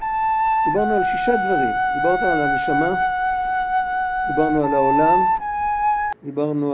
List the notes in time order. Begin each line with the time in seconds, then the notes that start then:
0.00 A5
0.76 F#5
4.62 A5
5.38 G#5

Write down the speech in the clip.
דיברנו על שישה דברים, דיברנו על הנשמה, דיברנו על העולם, דיברנו